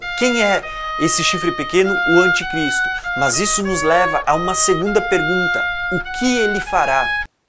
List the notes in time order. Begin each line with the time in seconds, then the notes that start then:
0.01 F5
0.61 D#5
1.83 F5
2.40 F#5
3.03 F5
3.32 D#5
3.64 C#5
4.26 D#5
4.85 F5
6.04 F#5
6.66 G#5